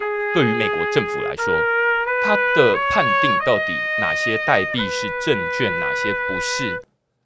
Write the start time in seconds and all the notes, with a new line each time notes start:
0.00 G#4
1.38 A#4
2.06 B4
2.74 C#5
3.40 D#5
4.77 B4